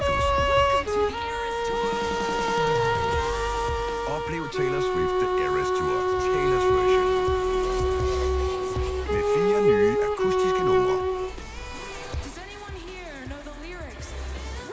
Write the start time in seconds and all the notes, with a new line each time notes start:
0.00 C#5
0.84 G#4
1.13 A#4
4.52 F#4
9.06 G#4
10.18 F#4